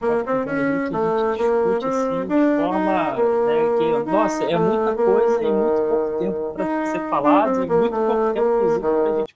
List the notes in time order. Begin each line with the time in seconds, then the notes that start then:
0.01 A#3
0.26 C4
0.45 C#4
0.92 A3
1.37 A#3
1.80 C4
2.28 D4
2.69 D#4
3.15 A#3
4.05 D#4
4.52 A3
4.95 A#3
5.40 D#3
6.57 D#4
7.22 D4
7.43 C4
7.68 A#3
7.90 A3
8.34 A#3
8.81 D#3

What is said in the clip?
próprio João Henrique, a gente discute assim de forma, né, que nossa, é muita coisa e muito pouco tempo para ser falado e muito pouco tempo, inclusive, para a gente